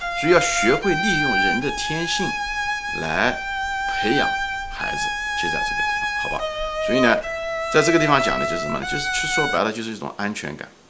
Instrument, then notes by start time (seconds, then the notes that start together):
violin
0.00 F5
0.82 G5
1.61 G#5
3.23 G5
4.79 G#5
6.38 D#5
7.23 E5
8.81 F#5